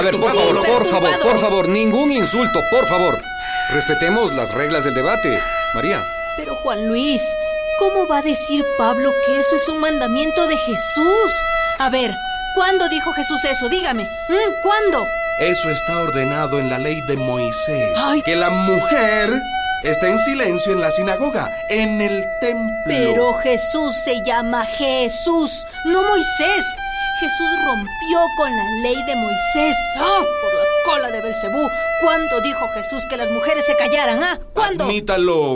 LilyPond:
\new Staff \with { instrumentName = "violin" } { \time 4/4 \tempo 4 = 56 cis''2 e''4 fis''4 | e''2 dis''2 | cis''4 dis''4 e''4 fis''4~ | fis''4 e''2. |
dis''4 e''4 fis''8 e''8 dis''4 | e''1 | fis''4 g''4 a''4 f''4 | d''4 e''2 d''4 | }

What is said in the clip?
ver, por favor, Sí, por favor, por favor, ningún insulto, por favor. Respetemos las reglas del debate. María. Pero Juan Luis, ¿cómo va a decir Pablo que eso es un mandamiento de Jesús? A ver, ¿cuándo dijo Jesús eso? Dígame. ¿Mm? ¿Cuándo? Eso está ordenado en la ley de Moisés. Ay. Que la mujer esté en silencio en la sinagoga, en el templo. Pero Jesús se llama Jesús, no Moisés. Jesús rompió con la ley de Moisés. ¡Ah! Por la cola de Belcebú. ¿Cuándo dijo Jesús que las mujeres se callaran? ¿Ah? ¿Cuándo? Admítalo,